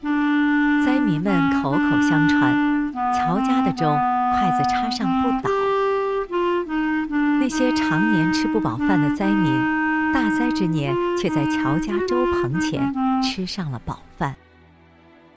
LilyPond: \new Staff \with { instrumentName = "clarinet" } { \time 4/4 \tempo 4 = 144 d'2. cis'4 | d'2. b4 | c'4 b2. | c'4 g'2 f'4 |
dis'4 d'4 dis'2~ | dis'4 d'4 dis'2~ | dis'2 f'4 dis'4~ | dis'8 f'16 fis'16 f'4 dis'8 cis'8 c'4 | }